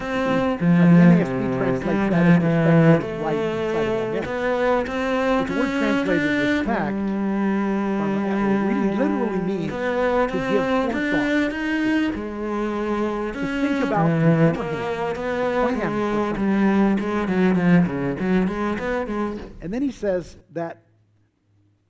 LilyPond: \new Staff \with { instrumentName = "cello" } { \time 4/4 \tempo 4 = 99 c'4 f4 c4 g8 f8 | e4 a2 b4 | c'4 cis'4 d'4 g4~ | g1 |
b4 c'4 d'4 dis'4 | gis2 cis'4 e4 | ais4 b4 gis4 g4 | gis8 fis8 f8 cis8 fis8 gis8 b8 gis8 | }